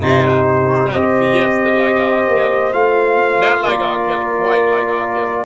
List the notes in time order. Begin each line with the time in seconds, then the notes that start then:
0.00 C3 D#4 G4 C5
0.92 C4 G4 C5 D#5
2.27 A#3
2.72 A3 F4 F5
3.62 A#3 A#4 D5